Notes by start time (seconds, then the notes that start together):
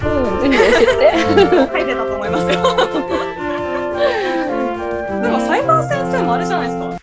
0.00 D4 F4 A4 D5
0.29 C4
0.54 A#3 A#4
0.85 G4 E5
1.11 A3 A4 C5 F5
1.39 A#3 D5
1.65 C4 G4 C5 E5
2.20 A4 F5
2.27 F3
2.80 F4 A5
3.06 E4 G4
3.35 D4 F4 D5
3.63 C4
3.93 A#3 G5
4.19 C4 E4 C5
4.47 A3 F4 F5
4.76 A#3 D5 G5
5.06 G3 E4
5.18 D4
5.32 C4 E4
5.59 C3 C5 F5
5.74 A#4
5.88 F3 C4 A4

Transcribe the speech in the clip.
うん、ぜひ教えて。入れたと思いますよ。でも、ねサイバー先生もあれじゃないですか。